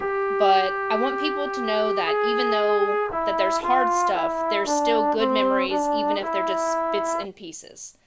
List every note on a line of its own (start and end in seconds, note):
0.00 2.06 G4
2.06 3.09 G#4
3.12 3.63 E4
3.63 4.14 F4
4.14 4.66 E4
4.66 5.17 D4
5.17 5.69 C4
5.69 6.21 D4
6.22 7.26 E4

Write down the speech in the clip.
But I want people to know that even though that there's hard stuff, there's still good memories, even if they're just bits and pieces.